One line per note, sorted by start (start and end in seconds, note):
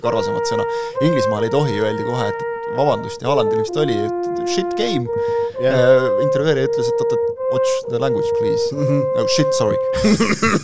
0.02 0.93 A#4
0.93 1.37 C5
1.37 3.22 A#4
3.23 3.68 A4
3.68 5.05 F4
5.05 5.51 A#4
5.54 6.46 C5
6.47 7.36 A#4
7.36 7.82 C5
7.83 8.74 A#4
8.74 10.12 C5